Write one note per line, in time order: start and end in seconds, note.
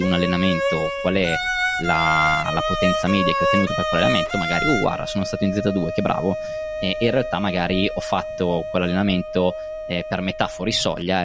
0.00 1.21 C#5
1.23 1.83 F#5
1.83 2.44 F5
2.44 3.05 D#5
3.06 3.67 C#5
3.67 4.28 D#5
4.29 4.87 F5
4.87 11.00 D#5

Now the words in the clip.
un allenamento qual è la, la, potenza media che ho ottenuto per quell'allenamento, magari, oh guarda, sono stato in Z2, che bravo, e in realtà magari ho fatto quell'allenamento eh, per metà fuori soglia